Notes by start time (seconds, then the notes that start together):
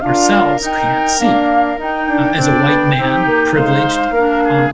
0.00 D4 F4 A#4 F5
0.58 D#4
0.64 G5
1.18 A#3 D4 F5
1.77 D#4 G5
2.07 D4
2.34 C4 D4 D5
2.64 B3
2.97 C4 D#4 G4
3.25 A#3
3.52 G#3 C5 F5
4.10 A#3 A#4
4.16 D4
4.44 G#4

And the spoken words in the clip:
ourselves can't see. Uh, as a white man, privileged, um,